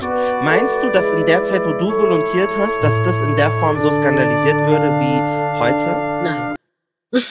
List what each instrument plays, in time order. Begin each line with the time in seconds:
0.00 tuba B3, trombone F#4, horn B4, trumpet D5
0.47 tuba A3
0.93 tuba G#3, trombone E4
1.86 tuba A3, horn A4, trumpet C#5
2.81 tuba A2
3.74 tuba D3, trombone D4, trumpet D5
4.70 trumpet F5
5.60 tuba D4